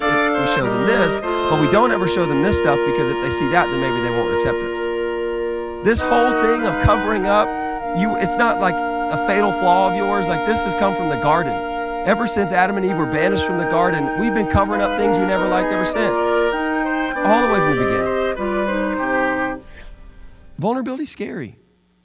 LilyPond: <<
  \new Staff \with { instrumentName = "flute" } { \time 4/4 \tempo 4 = 98 f''4 dis''2 d''4~ | d''1~ | d''4.~ d''16 dis''4 f''8 fis''16 gis''16 fis''16~ | fis''8. f''2.~ f''16~ |
f''1~ | f''4 g''2. | f''4 dis''4 d''4 g''4~ | g''4 dis''4 d''8 c''4. | }
  \new Staff \with { instrumentName = "oboe" } { \time 4/4 d''8 c''8 ais'4 c''4 ais'4~ | ais'1~ | ais'4.~ ais'16 fis'4 b'4 ais'16~ | ais'1~ |
ais'1~ | ais'1 | b'8 ais'4 gis'8 ais'4. c''8 | d''4. c''8 b'4 g'4 | }
  \new Staff \with { instrumentName = "clarinet" } { \time 4/4 a'4 g'4 f'2~ | f'1~ | f'4.~ f'16 dis'2~ dis'16~ | dis'8. d'2.~ d'16~ |
d'1~ | d'4 dis'2.~ | dis'8 d'8 dis'4 f'4 dis'4 | d'8 g'4. f'8 dis'4. | }
  \new Staff \with { instrumentName = "bassoon" } { \time 4/4 d'4 g4 a4 ais4~ | ais1~ | ais4.~ ais16 b8 ais8 gis4 dis16~ | dis8. ais2.~ ais16~ |
ais1~ | ais4 dis2. | gis8 ais8 b4 ais4 dis'4 | b4 c'4 g4 c4 | }
>>